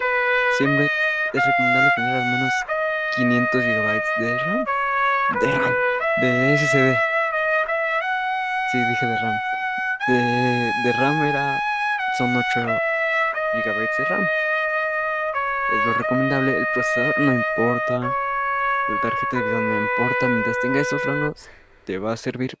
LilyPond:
\new Staff \with { instrumentName = "trumpet" } { \time 4/4 \tempo 4 = 90 b'4 dis''4 f''4 fis''4 | dis''2. cis''4 | b'4 e''2 dis''8 e''8 | fis''2. gis''4~ |
gis''2 fis''4 e''4 | dis''2. cis''4 | dis''2. cis''4~ | cis''4 b'2. | }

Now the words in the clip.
siempre es recomendable tener al menos 500 GB de RAM. De RAM, de SSD. Sí, dije de RAM. De, de RAM era. Son 8 GB de RAM. Es lo recomendable. El procesador no importa. La tarjeta de video no importa. Mientras tenga esos rangos, te va a servir